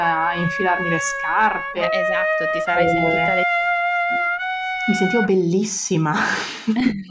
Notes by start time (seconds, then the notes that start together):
0.01 C#5
1.79 D#5
2.66 F5
4.38 F#5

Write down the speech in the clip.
a infilarmi le scarpe. Eh, esatto, ti sarai e... sentita le... Mi sentivo bellissima.